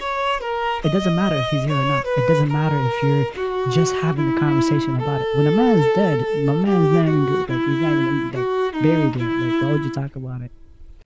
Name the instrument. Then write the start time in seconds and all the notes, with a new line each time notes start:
violin
0.00 C#5
0.40 A#4
0.83 D#5
1.68 C#5
2.04 B4
2.49 A#4
3.36 F#4
4.16 E4
4.99 A4
6.65 G4
7.06 F#4
7.48 E4
8.34 F#4
8.72 D#4
9.19 E4